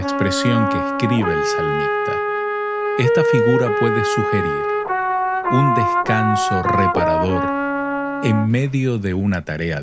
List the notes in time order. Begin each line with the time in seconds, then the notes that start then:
0.00 C#4
1.23 G#4
3.03 A#4
3.65 G#4
4.88 F#4
5.45 F4
6.07 F#4
6.64 F4
6.97 D#4
7.28 C#4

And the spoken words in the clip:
expresión que escribe el salmista. Esta figura puede sugerir un descanso reparador en medio de una tarea